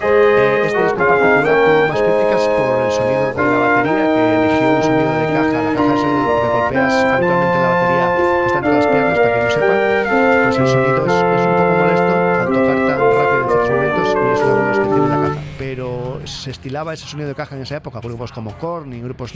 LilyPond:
<<
  \new Staff \with { instrumentName = "trumpet" } { \time 4/4 \tempo 4 = 125 dis''2 f''4 g''4 | gis''2. f''4 | g''2.~ g''8 gis''8 | ais''2 g''4 a''4~ |
a''2 f''2 | g''4 f''4 e''4 f''4~ | f''2 e''4 f''4 | d''4. c''8 ais'4 a'4 | }
  \new Staff \with { instrumentName = "horn" } { \time 4/4 c''4. ais'8 gis'4 ais'4 | c''2. ais'4~ | ais'1~ | ais'4 d''4 c''2~ |
c''2 d''2~ | d''4 c''2.~ | c''1~ | c''8 ais'8 a'4. g'4 fis'8 | }
  \new Staff \with { instrumentName = "trombone" } { \time 4/4 gis'4. fis'8 f'8 dis'8 cis'4 | dis'2. f'4 | dis'1 | f'2 e'4 f'4~ |
f'2 a'4 ais'4~ | ais'4 a'4 g'4 a'4~ | a'2 g'4 f'4~ | f'8 g'8 d'2. | }
  \new Staff \with { instrumentName = "tuba" } { \time 4/4 gis2 cis'8 c'8 ais4 | gis2. d'4 | dis'2 dis4 dis'4 | d'4 ais4 c'4 f4~ |
f4 f'4 d'8 c'8 ais4 | g4 c'4 c4 f4~ | f2 c'4 a4 | ais4 fis4 g4 d4 | }
>>